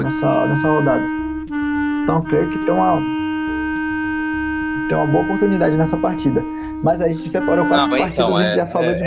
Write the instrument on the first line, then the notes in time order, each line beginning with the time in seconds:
clarinet
0.00 D#4
1.47 D4
2.21 D#4
7.35 D4